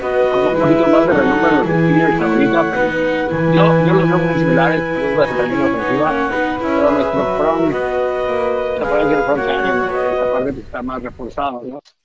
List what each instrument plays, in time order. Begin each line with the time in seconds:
0.00 double bass B3, viola F#4, flute B4, clarinet D#5
0.52 double bass G#3, viola E4
0.59 clarinet E5
1.08 double bass F#3, viola D#4, flute A4, clarinet F#5
1.63 double bass E3, viola E4, flute G#4, clarinet G#5
2.18 double bass A3, flute C#5, clarinet F#5
2.75 double bass B3, viola D#4, flute B4
3.27 double bass E3, viola E4, clarinet G#5
4.95 double bass E4
5.23 double bass D#4, viola F#4
5.49 double bass C#4, viola E4, flute C#5
5.77 double bass B3, viola D#4
6.03 double bass A#3, viola C#4, clarinet F#5
6.30 double bass B3, viola D#4, flute B4
6.59 double bass C#4, viola E4, clarinet E5
6.87 viola G#4
7.14 double bass F#3, viola F#4
7.43 flute A#4
7.70 double bass B3, flute B4, clarinet D#5
8.26 double bass A#3
8.80 double bass G#3, viola G#4, clarinet F5
9.35 double bass A#3, viola F#4, flute C#5, clarinet F#5
9.61 double bass F#3
9.87 double bass B3, clarinet D#5
10.16 flute B4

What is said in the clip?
con un poquito más de renombre los Steelers ahorita, pero yo, yo los veo muy similares, dudas en la línea ofensiva, pero nuestro front se puede decir el front seven o esta parte pues, está más reforzado, ¿no?